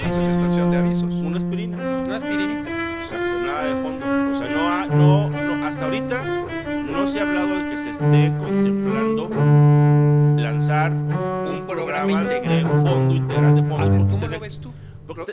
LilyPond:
\new Staff \with { instrumentName = "double bass" } { \time 4/4 \tempo 4 = 135 f1 | c'4 d'4 e'4 f'4 | c'4 cis'4 d'4 d4 | d'4 c'4 f'8 e'8 d'8 cis'8 |
d'2 d4 g4 | a4 d2.~ | d4 fis2 g8 b8 | e8 d8 c4 d4 g,4 | }